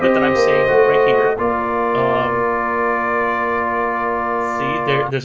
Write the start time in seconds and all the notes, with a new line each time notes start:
0.00 C4 G4 C5 D#5
0.35 A#3
0.68 A3 F#4
1.37 A#3 F4 A#4 D5